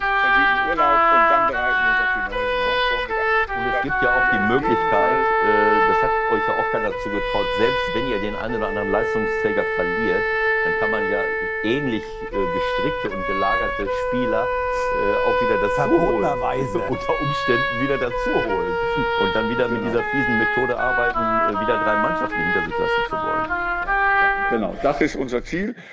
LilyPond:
\new Staff \with { instrumentName = "oboe" } { \time 4/4 \tempo 4 = 78 g'4 e'4 fis'4 b'4 | a'8 g'8 fis'4 a'2~ | a'4 b'2 a'4~ | a'1 |
b'4 cis''4 b'2~ | b'2 cis''4. b'8 | ais'2 gis'4 fis'8 e'8 | dis'4 gis'8 ais'8 dis'8 f'8 g'4 | }